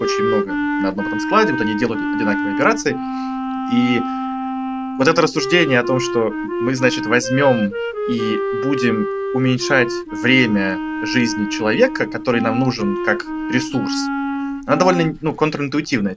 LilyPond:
\new Staff \with { instrumentName = "clarinet" } { \time 4/4 \tempo 4 = 127 g'4 d'4 dis'2 | d'2 c'2~ | c'2.~ c'16 g'8.~ | g'16 f'4 dis'8 f'8 dis'4 c''8.~ |
c''16 ais'8 gis'8 g'2~ g'8.~ | g'16 f'4 dis'2~ dis'8.~ | dis'2 c'4 f'4 | dis'4 cis'2 c'4 | }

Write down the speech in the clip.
очень много на одном этом складе, вот они делают одинаковые операции, и вот это рассуждение о том, что мы, значит, возьмем и будем уменьшать время жизни человека, который нам нужен как ресурс, она довольно ну, контринтуитивная.